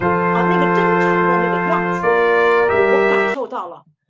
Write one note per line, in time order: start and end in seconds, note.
0.00 2.01 F3
0.00 2.67 F4
0.00 2.02 A4
0.00 2.02 C5
2.02 2.70 A#3
2.02 3.34 A#4
2.02 2.69 D5
2.67 3.34 G3
2.67 3.34 G4
2.67 3.34 E5